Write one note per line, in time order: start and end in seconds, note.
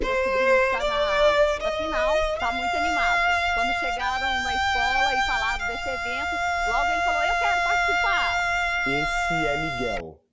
0.02 0.79 C5
0.79 1.59 D5
1.60 2.39 D#5
2.39 3.99 F5
3.99 5.59 G5
5.59 9.99 F5